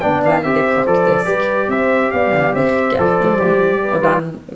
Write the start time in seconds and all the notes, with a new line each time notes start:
0.00 B3 D4 D5 G5
0.25 F5
0.43 C4 G4 C5 E5
0.86 F3 A4 D5
1.25 G3 G4 B4
1.68 C4 C5 E5
2.11 B3 D5 F5
2.54 C4 C5 E5
2.98 F3 A4 D5
3.38 G3 G4
3.81 B4
4.01 F4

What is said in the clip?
veldig praktisk eh, virke etterpå. Mm. Og den